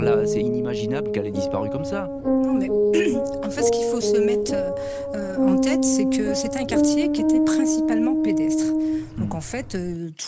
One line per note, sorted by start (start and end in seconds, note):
0.00 1.33 G#3
1.33 2.23 C#4
2.24 2.67 C4
2.67 3.12 G#3
3.12 3.56 C#4
3.59 4.01 A#3
4.01 4.45 G#3
4.48 5.35 C#4
5.35 6.24 C4
6.25 6.69 C#4
6.72 7.17 D4
7.17 8.96 D#4